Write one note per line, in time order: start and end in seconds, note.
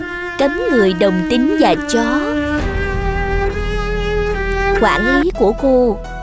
0.00 0.87 F4
0.87 1.74 D#4
1.75 2.62 D4
2.62 3.49 G4
3.50 4.34 G#4
4.34 4.77 G4
4.78 5.22 F4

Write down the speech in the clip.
Cấm người đồng tính và chó. Quản lý của cô